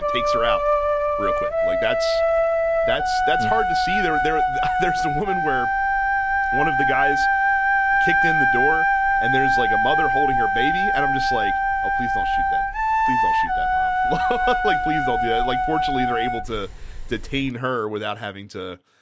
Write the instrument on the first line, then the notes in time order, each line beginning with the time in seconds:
flute
0.00 D5
1.50 E5
2.97 F#5
5.23 G5
12.73 A5
13.46 F#5